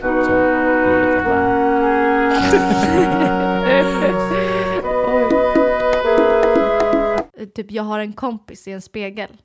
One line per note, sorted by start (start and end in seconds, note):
0.00 1.20 B2
0.00 1.24 D#4
0.00 1.80 F#4
0.00 1.21 B4
1.22 2.40 A#3
1.22 3.63 C#4
1.22 3.61 F#5
1.80 2.40 G#4
2.40 4.80 F#3
2.40 4.82 A#4
3.61 6.03 F#4
3.61 4.81 C#5
4.80 6.00 B3
4.80 7.21 B4
4.80 6.03 D#5
6.02 6.60 A#3
6.02 7.21 G#4
6.02 7.21 E5
6.60 7.20 G#3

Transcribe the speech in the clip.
Som livet ändå är. Oj. Typ, jag har en kompis i en spegel.